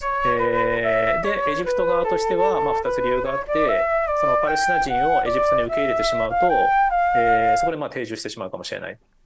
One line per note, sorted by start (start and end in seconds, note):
0.01 0.38 C#5
0.38 0.79 B4
0.82 1.23 E5
1.23 1.63 C#5
1.64 2.04 B4
2.04 2.83 A4
2.83 3.24 B4
3.24 3.44 C#5
3.47 3.67 D5
3.68 4.07 E5
4.07 4.46 D5
4.46 4.87 G5
4.88 5.25 F#5
5.25 5.66 D5
5.68 6.29 E5
6.29 6.49 F5
6.49 6.89 G5
6.90 7.71 F5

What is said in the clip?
えーで、エジプト側としては、まあ、二つ理由があって、そのパレスチナ人をエジプトに受け入れてしまうと、えーそこでまあ定住してしまうかもしれない。